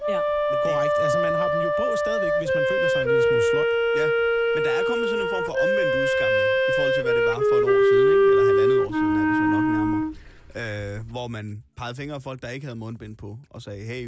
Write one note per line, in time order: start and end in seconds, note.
0.00 2.44 D5
2.44 3.04 C5
3.04 5.49 A#4
5.53 7.04 C5
7.04 7.34 A#4
7.36 7.65 G#4
7.65 8.87 G4
8.88 10.11 D#4